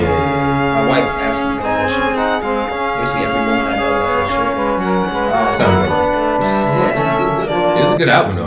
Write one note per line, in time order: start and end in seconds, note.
0.00 1.07 C#3
0.00 1.62 C#4
0.00 3.75 G#4
0.00 1.59 F5
1.07 1.60 C#4
1.61 2.40 C4
1.61 1.89 D#4
1.61 2.16 G#5
1.89 2.15 C#4
2.15 2.42 D#4
2.15 2.41 F#5
2.41 2.68 G#3
2.41 2.69 C4
2.41 4.79 F5
2.69 4.01 C#4
2.69 3.76 C#4
3.76 4.27 G#4
3.76 4.55 C#5
4.01 4.28 B3
4.27 4.56 A#3
4.27 5.32 C#4
4.55 4.77 G#3
4.55 4.81 B4
4.77 5.04 F#3
4.77 5.10 A#4
4.77 6.38 F#5
5.10 5.35 G#3
5.10 5.33 B4
5.32 5.58 A#3
5.32 5.59 F#4
5.32 5.58 C#5
5.58 5.85 F#3
5.58 5.87 E4
5.58 5.85 A#4
5.86 6.13 B3
5.86 6.94 D4
5.86 6.91 B4
6.14 6.40 A3
6.40 6.67 G3
6.40 7.47 E5
6.67 6.93 G#3
6.91 7.20 A3
6.91 7.48 C#4
6.91 7.44 A4
7.20 7.98 A#3
7.47 7.98 D4
7.47 7.98 F4
7.47 7.98 D5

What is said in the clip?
Yeah. My wife absolutely loves that shit. Basically, every woman I know loves that shit. Um, Sound about right. yeah, and it's, it's good. Has some It's a good album, though.